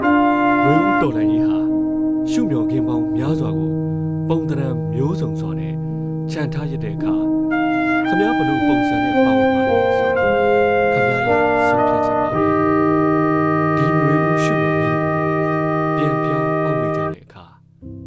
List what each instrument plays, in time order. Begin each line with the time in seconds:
0.00 tuba D4, trombone F4, horn A#4, trumpet F5
1.06 trombone D#4, tuba D#4, trumpet G5
3.25 tuba D#3
6.97 tuba D#4
7.50 trumpet F5
8.04 trumpet G5
8.58 tuba D4
9.12 tuba C4, horn C5
9.67 tuba A#3
10.15 trumpet F5
10.21 tuba G#3
11.23 tuba A#3, trombone D4, horn A#4
11.77 trumpet D#5
12.31 tuba D#3, trombone G4